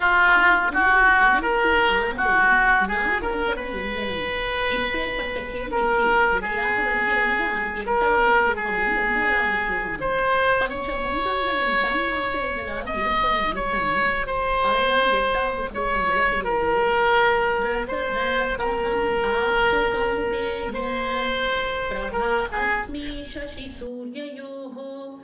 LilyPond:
\new Staff \with { instrumentName = "oboe" } { \time 4/4 \tempo 4 = 84 f'4 fis'4 ais'4 fis'4 | gis'8 ais'8 b'2. | ais'4 gis'2 ais'4 | gis'2 c''4 cis''4~ |
cis''2 dis''4 cis''4 | c''2 cis''4 ais'4~ | ais'4 c''4 ais'2~ | ais'4 c''2 ais'8 gis'8 | }